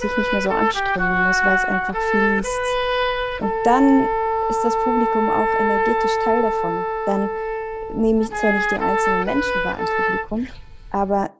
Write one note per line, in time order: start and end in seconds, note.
0.00 0.49 B4
0.49 0.73 A4
0.74 0.98 G4
0.98 1.93 F#4
1.93 2.41 A4
2.43 3.41 B4
3.41 8.28 A4
8.30 8.79 G#4
8.79 9.25 A4
9.25 9.74 B4
9.77 10.26 A4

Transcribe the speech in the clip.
sich nicht mehr so anstrengen muss, weil es einfach fließt. Und dann ist das Publikum auch energetisch Teil davon. Dann nehme ich zwar nicht die einzelnen Menschen wahr im Publikum, aber